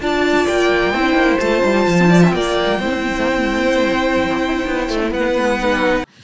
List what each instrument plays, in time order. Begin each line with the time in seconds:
0.00 cello D4, viola F4, violin D5 A5
0.47 cello A#3, violin G5
0.93 cello C4, viola E4, violin C5
1.14 cello A#3
1.38 cello A3, viola F4, violin A5
1.63 cello G3
1.87 cello F3
2.09 violin D5
2.21 violin E5
2.31 cello A#3, violin D5 G5
2.79 cello C4, viola E4, violin C5
4.66 cello B3
4.88 cello A3
5.10 cello B3, violin B4 F#5
5.60 viola D#4